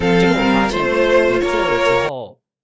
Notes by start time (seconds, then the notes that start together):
0.00 F3 C4 A4 F5
0.36 G3 A#4
0.68 A3 F4 C5
1.40 A#3 A#4 C#5